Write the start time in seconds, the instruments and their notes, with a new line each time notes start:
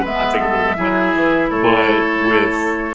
0.00 bassoon G#3, clarinet B3, oboe B4, flute E5
0.39 oboe A4
0.76 bassoon F#3, clarinet E4, oboe G#4
1.14 bassoon E3
1.50 bassoon A3, oboe A4, flute C#5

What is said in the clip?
have. I think it would have been better. But with